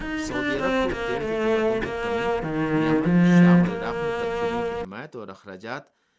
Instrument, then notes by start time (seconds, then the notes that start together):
cello
0.00 D#4
0.31 D4
0.59 C4
0.91 A#3
1.21 A3
1.84 A#3
2.42 D#3
3.04 F3
3.66 A#3